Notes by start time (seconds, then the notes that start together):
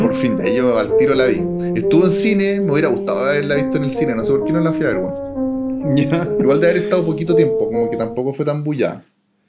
0.00 C4
0.42 B3
0.89 A3
1.13 G3
1.37 F3
1.81 G3
3.53 C4
3.94 A#3
4.20 G#3
4.40 D#4
4.91 C#4
5.34 C4
5.80 C#4
6.23 G#3
7.29 A3
7.73 A#3